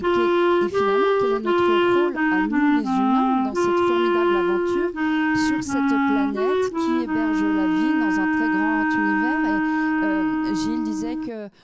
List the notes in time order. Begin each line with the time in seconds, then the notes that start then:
0.01 F4
0.70 G4
1.43 F4
2.12 D#4
2.48 D4
2.82 C4
3.52 F4
4.93 D#4
5.64 C#4
6.33 F#4
6.71 E4
7.04 D#4